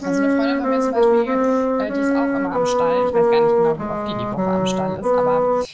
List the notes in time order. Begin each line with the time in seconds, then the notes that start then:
0.00 C#4
0.62 C4
0.94 A#3
1.25 C4
1.87 C#4
2.52 B3
3.11 A#3
3.78 G#3
4.36 F#3
5.02 B3